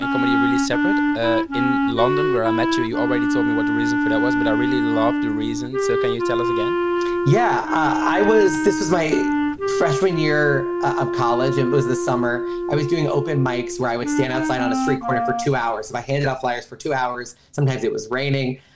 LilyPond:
\new Staff \with { instrumentName = "clarinet" } { \time 4/4 \tempo 4 = 124 cis'4. d'4 e'8 cis'4 | fis'4 e'4 d'2~ | d'2.~ d'8. g'16~ | g'8. f'2. dis'16~ |
dis'2~ dis'8. d'4 g'16~ | g'8. f'2.~ f'16~ | f'1~ | f'4 d'8 dis'8 c'4 ais4 | }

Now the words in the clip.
and comedy really separate. Uh, in London, where I met you, you already told me what the reason for that was, but I really love the reason. So can you tell us again? Yeah, uh, I was. This was my freshman year uh, of college, and it was the summer. I was doing open mics where I would stand outside on a street corner for two hours. If I handed out flyers for two hours, sometimes it was raining.